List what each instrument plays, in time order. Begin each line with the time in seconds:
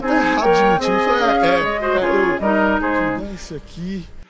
0.00 bassoon C4, clarinet D#4, oboe G#4, flute G#5
0.40 bassoon A#3, clarinet A#4, oboe C#5, flute G5
0.77 bassoon C4, clarinet G#4, oboe D#5, flute G#5
1.19 bassoon C#4, flute F5
1.40 oboe C#5
1.61 bassoon G#3, flute D#5
1.79 clarinet F#4, oboe C5
2.00 bassoon C#3, clarinet F4, oboe G#4, flute C#5
2.39 bassoon G3, clarinet D#4, oboe A#4, flute D#5
2.81 bassoon G#3, oboe G#4, flute C5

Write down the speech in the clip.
está errado de mentir. Mas falei, é, é, é, eu, que lugar é esse aqui?